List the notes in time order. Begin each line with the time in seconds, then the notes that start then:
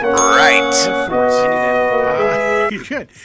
0.00 A#3 C#4 C#5 F#5
1.09 B3 F#4 B4 D#5
1.90 A#3
2.17 G#3 G#4 E5